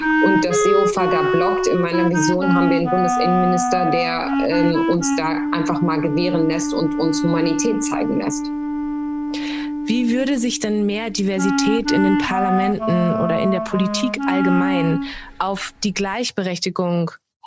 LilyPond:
\new Staff \with { instrumentName = "clarinet" } { \time 4/4 \tempo 4 = 127 dis'4 gis'4 fis'2 | e'8 dis'8 cis'4 b2~ | b4 cis'8 d'8 e'8 cis'8 d'4~ | d'1~ |
d'1~ | d'1 | cis'4 d'4 b4 a4~ | a4 gis4 cis'2 | }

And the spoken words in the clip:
und das Seehofer da blockt. In meiner Vision haben wir einen Bundesinnenminister, der ähm, uns da einfach mal gewähren lässt und uns Humanität zeigen lässt. Wie würde sich denn mehr Diversität in den Parlamenten oder in der Politik allgemein auf die Gleichberechtigung